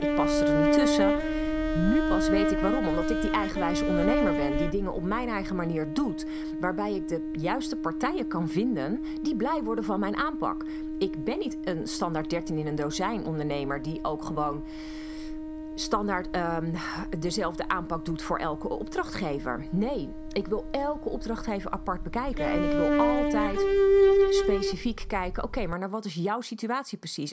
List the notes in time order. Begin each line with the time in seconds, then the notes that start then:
0.00 D4
1.17 D#4
3.53 D4
4.72 D#4
22.36 D4
23.54 G4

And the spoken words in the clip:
Ik paste er niet tussen. Nu pas weet ik waarom. Omdat ik die eigenwijze ondernemer ben. Die dingen op mijn eigen manier doet. Waarbij ik de juiste partijen kan vinden die blij worden van mijn aanpak. Ik ben niet een standaard 13 in een dozijn ondernemer die ook gewoon standaard um, dezelfde aanpak doet voor elke opdrachtgever. Nee, ik wil elke opdrachtgever apart bekijken. En ik wil altijd specifiek kijken, oké, maar naar wat is jouw situatie precies?